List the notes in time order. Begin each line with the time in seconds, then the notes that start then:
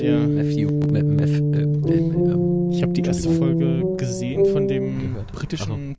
0.00 D3
1.85 E3
2.14 F3
3.22 E3
3.78 F#3
4.35 G3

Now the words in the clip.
ja. Matthew. Ma- Meth- äh, äh, ähm, Ich habe die erste Folge gesehen von dem Gehört. britischen